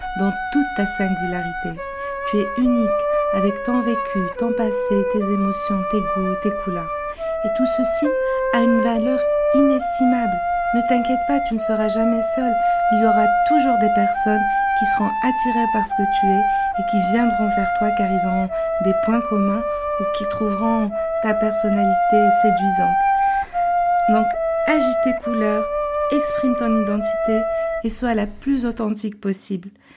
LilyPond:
\new Staff \with { instrumentName = "flute" } { \time 4/4 \tempo 4 = 69 fis''2 cis''4 d''4 | cis''4 b'4 d''2~ | d''16 e''4 c''4 d''4 f''8.~ | f''4~ f''16 e''4 f''4.~ f''16~ |
f''16 g''4 a''4 g''4 f''8.~ | f''4~ f''16 e''8. d''2 | e''4 f''4 g''4 f''4 | e''4 d''2 e''4 | }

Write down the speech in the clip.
dans toute ta singularité. Tu es unique avec ton vécu, ton passé, tes émotions, tes goûts, tes couleurs. Et tout ceci a une valeur inestimable. Ne t'inquiète pas, tu ne seras jamais seul. Il y aura toujours des personnes qui seront attirées par ce que tu es et qui viendront vers toi car ils auront des points communs ou qui trouveront ta personnalité séduisante. Donc, agis tes couleurs, exprime ton identité et sois la plus authentique possible.